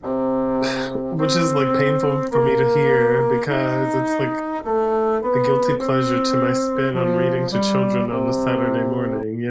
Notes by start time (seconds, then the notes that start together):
0.03 C3
1.17 C4
2.31 A#3
3.48 D#4
4.64 A3
5.21 B3
5.77 C4
6.93 F3
7.51 G3
8.09 C3